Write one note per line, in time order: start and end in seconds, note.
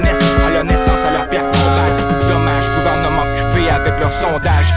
0.00 0.66 C#4
0.00 0.66 G#4
0.00 0.65 C#5
0.00 0.62 E5
0.64 1.25 C4
0.64 1.27 A4
0.64 1.29 D#5
0.64 1.26 F#5
1.25 4.34 C#4
1.25 4.35 G#4
1.25 4.35 C#5
1.25 4.35 F5